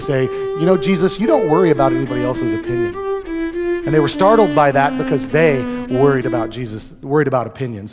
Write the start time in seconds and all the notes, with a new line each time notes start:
0.00 G4
1.21 A4
1.75 E4
2.07 D4
2.33 E4
2.64 F4
2.93 G4
3.26 E4
3.53 F4
3.83 E4
4.12 D4
4.69 C4
5.30 B3
5.89 C4
6.22 E4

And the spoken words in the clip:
say, You know, Jesus, you don't worry about anybody else's opinion. And they were startled by that because they worried about Jesus, worried about opinions